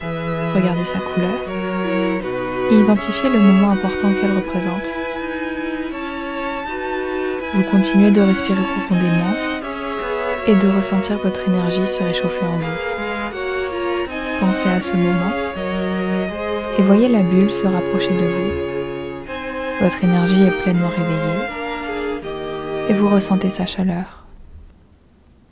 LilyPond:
<<
  \new Staff \with { instrumentName = "violin" } { \time 4/4 \tempo 4 = 81 e''4 dis''4 cis''4 b'4 | e''4 fis''4 gis''2 | a''2 gis''4 fis''8 a''8 | gis''8 fis''8 e''2 dis''4~ |
dis''4 f''4 fis''8 ais''8 gis''8 fis''8 | f''4 dis''2 cis''4~ | cis''2 gis''4 g''4 | f''2 dis''2 | }
  \new Staff \with { instrumentName = "violin" } { \time 4/4 b'2 ais'4 fis'4 | cis''4 b'2. | cis''4 b'2 cis''4 | dis''4 cis''2 b'4~ |
b'2 cis''4 dis''4 | cis''2 c''4 gis'4~ | gis'2 c''4 g'4 | c''4 ais'8 gis'8 g'2 | }
  \new Staff \with { instrumentName = "viola" } { \time 4/4 gis'4 fis'4. e'8 dis'4 | gis'4 fis'4 e'2~ | e'4 fis'4 e'2 | dis'4 gis'4 fis'2~ |
fis'4 gis'4 fis'8 f'8 dis'4 | f'8 gis'8 ais'4 gis'8 fis'8 f'4~ | f'2 dis'2~ | dis'4 d'4 ais2 | }
  \new Staff \with { instrumentName = "cello" } { \time 4/4 e4 b4 fis4 b,4 | cis'4 dis'4 e'4 dis'4 | cis'4 dis'4 e'4 cis'4 | c'4 cis'8 b8 ais4 b4~ |
b4 ais8 gis8 ais4 c'4 | cis'4 fis4 gis4 cis4~ | cis2 c'4 ais4 | gis4 ais4 dis2 | }
>>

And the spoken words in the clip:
Regardez sa couleur identifiez le moment important qu'elle représente. Vous continuez de respirer profondément et de ressentir votre énergie se réchauffer en vous. Pensez à ce moment et voyez la bulle se rapprocher de vous. Votre énergie est pleinement réveillée et vous ressentez sa chaleur.